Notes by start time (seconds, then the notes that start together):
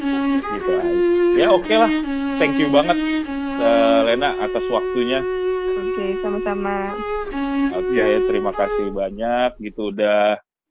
0.00 C#4
0.42 G#4
0.60 F#4
0.80 F4
1.64 D#4
2.03 C#4
2.83 D#4
3.25 C#4
4.07 F#4
6.88 G#4
7.31 C#4
7.70 F#4
8.53 G#4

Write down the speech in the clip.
gitu aja ya oke lah thank you banget eh, Lena atas waktunya Oke, sama-sama. Oke, Iya. terima kasih banyak gitu udah